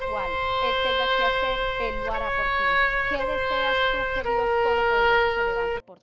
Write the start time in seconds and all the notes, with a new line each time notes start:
0.00 C5
2.13 C#5
3.18 C5
4.24 A#4